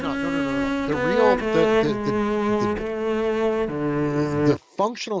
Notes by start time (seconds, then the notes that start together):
0.00 C#4
0.93 B3
1.40 A3
1.86 G#3
2.78 A3
3.68 D3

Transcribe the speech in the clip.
not. No, no, no, no, no. The real the the the the the functional